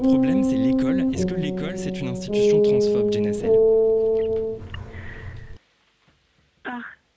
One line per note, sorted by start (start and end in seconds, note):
0.00 1.13 C4
1.16 2.27 F#3
2.27 3.41 G#3
3.43 4.56 A3